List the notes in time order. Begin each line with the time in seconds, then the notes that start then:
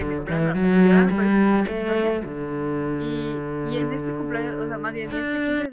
0.00 D3
0.29 E3
0.54 F#3
1.10 G3
1.67 A3
2.24 D3
5.11 D4